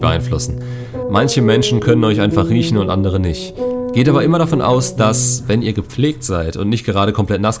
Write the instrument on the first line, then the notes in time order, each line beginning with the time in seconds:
tuba
0.00 B2
0.93 B3
1.13 A#3
1.38 G#3
1.81 D#3
2.28 E3
2.73 F#3
3.57 B3
4.04 E3
4.50 F#3
4.96 B2